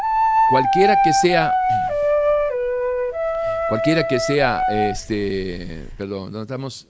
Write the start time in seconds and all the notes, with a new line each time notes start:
0.00 A5
0.63 G5
1.26 F#5
1.89 D5
2.49 B4
3.11 E5
4.35 F#5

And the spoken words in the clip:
Cualquiera que sea Cualquiera que sea, este, perdón, ¿dónde estamos?